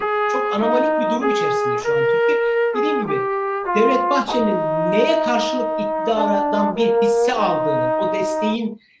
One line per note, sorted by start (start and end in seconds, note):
0.00 0.60 G#4
0.60 1.21 D#4
1.21 1.82 G#4
1.84 2.74 A#4
2.74 3.04 G#4
3.07 3.65 G4
3.65 4.26 F4
4.31 6.14 D#4
6.14 6.74 D4
6.74 7.36 A#3
7.36 8.56 D#4